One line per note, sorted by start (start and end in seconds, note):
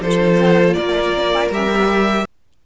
0.00 0.75 F3
0.00 1.52 F4
0.00 0.76 A4
0.00 0.74 C5
0.74 1.49 A#3
0.74 2.25 A#4
0.74 1.49 D5
1.49 2.24 G3
1.49 2.25 G4
1.49 2.25 E5